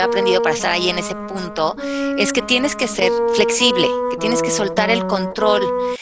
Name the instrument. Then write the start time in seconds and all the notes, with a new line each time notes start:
bassoon
0.00 A#3
0.58 G#3
1.76 C#4
2.36 G#3
2.99 A#3
3.57 B3
4.16 E3
4.75 F#3
5.36 B3